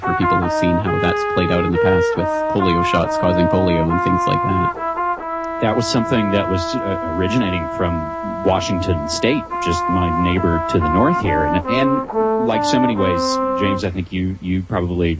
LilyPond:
\new Staff \with { instrumentName = "trombone" } { \time 4/4 \tempo 4 = 139 fis'8 f'8 dis'4 gis'2 | ais'4 dis'4 f'4 dis'4~ | dis'4 f'2 e'8 f'8 | e'1~ |
e'1~ | e'2 f'2 | e'4 f'4 d'4 c'4 | a4 d'4 c'2 | }